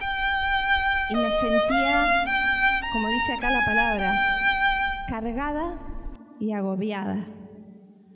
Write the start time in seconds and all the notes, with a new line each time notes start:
0.00 G5
1.14 D#5
1.70 F5
2.26 G5
2.82 A#5
3.41 G#5
3.98 G5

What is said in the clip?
Y me sentía, como dice acá la palabra, cargada y agobiada.